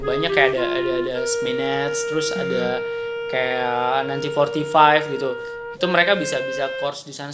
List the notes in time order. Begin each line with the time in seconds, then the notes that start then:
0.02 G#4
0.27 G4
0.55 F4
1.12 A#4
5.79 C5